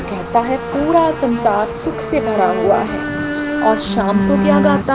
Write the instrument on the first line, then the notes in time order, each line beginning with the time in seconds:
cello
0.00 A#3
1.92 A3
2.86 D4
3.85 G3